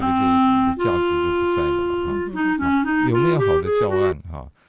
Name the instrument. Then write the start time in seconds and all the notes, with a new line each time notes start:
clarinet
0.00 C4
0.76 F4
2.33 D#4
2.57 C#4
2.84 D#4
3.11 F4
3.37 G4
3.63 G#4
3.88 F#4